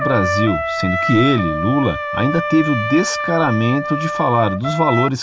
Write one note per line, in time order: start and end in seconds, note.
0.00 0.46 D5
0.46 1.37 E5
1.37 4.60 D5
4.63 5.09 E5